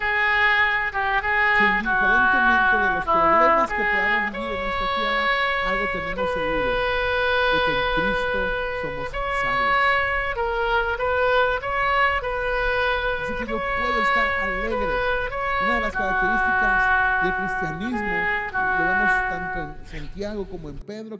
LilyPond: \new Staff \with { instrumentName = "oboe" } { \time 4/4 \tempo 4 = 97 gis'4. g'8 gis'4 fis'4~ | fis'4 e'4 gis'4 cis''4~ | cis''2 b'2~ | b'2~ b'8. cis''4~ cis''16~ |
cis''8. ais'4 b'4 cis''4 b'16~ | b'4.~ b'16 cis''2 b'16~ | b'8. cis''4 fis'2~ fis'16~ | fis'4 gis'4 fis'2 | }